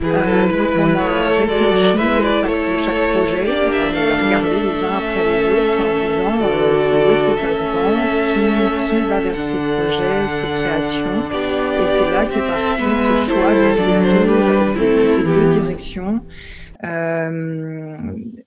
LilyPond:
<<
  \new Staff \with { instrumentName = "violin" } { \time 4/4 \tempo 4 = 122 b'2 cis''4 d''4 | e''8 d''8 cis''2 d''8 e''8 | f''4 e''2.~ | e''4 d''2 e''4~ |
e''2. fis''4~ | fis''2. d''4~ | d''4 e''2 c''4 | d''8 c''8 b'4 a'4 g'4 | }
  \new Staff \with { instrumentName = "violin" } { \time 4/4 gis'8 a'8 b'4. a'4. | b'4 a'2 g'4 | a'1~ | a'1~ |
a'1~ | a'2. g'4~ | g'4. a'8 b'4 a'4~ | a'4 g'4 e'2 | }
  \new Staff \with { instrumentName = "viola" } { \time 4/4 e'2. fis'4 | e'2. d'4~ | d'2 cis'2~ | cis'4 fis'2 cis'4~ |
cis'2. d'4~ | d'1~ | d'4 c'4 b4 e'4 | d'2 c'4 b4 | }
  \new Staff \with { instrumentName = "cello" } { \time 4/4 e8 fis8 gis8 e8 a4 gis8 fis8 | gis4 a2 ais4 | a8 g8 a2.~ | a4 d2 a4~ |
a2. d4~ | d2. b4~ | b4 c'4 gis4 a8 g8 | fis4 g4 a4 e4 | }
>>